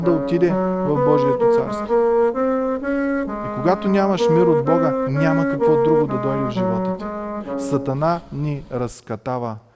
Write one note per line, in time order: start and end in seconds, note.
0.00 0.47 C#3
0.48 0.93 F#3
0.93 1.38 B3
1.38 1.61 A#3
1.66 1.87 G#3
1.87 2.33 A#3
2.33 2.79 C4
2.81 3.26 C#4
3.26 4.17 G#3
4.17 4.63 A#3
4.64 5.10 C4
5.13 5.58 C#4
5.58 6.05 A#3
6.07 6.54 G#3
6.54 6.98 F#3
6.98 7.44 G#3
7.44 7.91 C#3